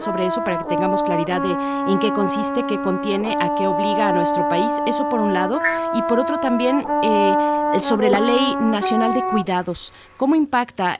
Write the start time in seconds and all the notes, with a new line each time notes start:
0.00 E4
0.65 D4
1.28 C#4
3.27 D4
5.53 E4
6.86 D4
7.81 C#4
7.97 B3
8.15 C#4
8.80 F#4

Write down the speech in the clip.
sobre eso para que tengamos claridad de en qué consiste, qué contiene, a qué obliga a nuestro país, eso por un lado, y por otro también eh, sobre la Ley Nacional de Cuidados. ¿Cómo impacta